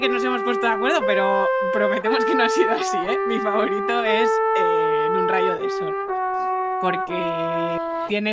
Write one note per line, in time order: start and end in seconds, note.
0.00 1.00 G4
1.00 2.02 C5
2.03 2.78 A4
2.78 3.04 F#4
3.06 4.05 G4
4.05 5.58 A4
5.58 6.08 G4
6.08 7.09 F#4
7.09 8.11 E4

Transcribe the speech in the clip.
que nos hemos puesto de acuerdo, pero prometemos que no ha sido así, ¿eh? Mi favorito es eh, En un rayo de sol. Porque tiene